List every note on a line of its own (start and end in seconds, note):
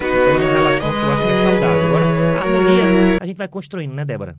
0.00 0.40 B3
0.00 0.80 D#4
0.00 0.80 F#4
0.00 0.39 B4
0.40 0.81 A#3
0.40 0.79 C#5
0.79 1.21 G#3
0.79 2.40 G#4
0.79 2.40 B4
0.79 1.59 D#5
1.23 1.61 F#3
1.61 2.40 E3
1.61 3.19 C#5
2.40 3.19 F#3
2.40 2.81 F#4
2.40 3.19 A#4
2.81 3.19 E4